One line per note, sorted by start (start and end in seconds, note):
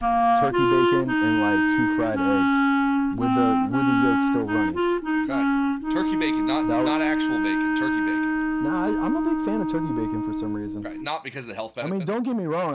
0.01 0.51 A#3
0.51 1.04 F4
1.05 2.10 D#4
2.12 3.17 C#4
3.17 3.69 C4
3.69 4.44 C#4
4.44 4.71 D#4
4.73 5.00 F4
5.01 5.26 D#4
5.26 5.79 C#4
5.79 11.05 D#4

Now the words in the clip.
turkey bacon, and like two fried eggs, with the with the yolk still runny. Okay. Turkey bacon, not not actual bacon. Turkey bacon. No, I, I'm a big fan of turkey bacon for some reason. Okay. Not because of the health I mean, don't get me wrong.